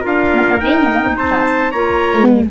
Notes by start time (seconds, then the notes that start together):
0.00 D4 F4 A#4 F5
0.59 D#4 G5
1.16 C4 C5 A5
1.71 A#3 F4 C#5 A#5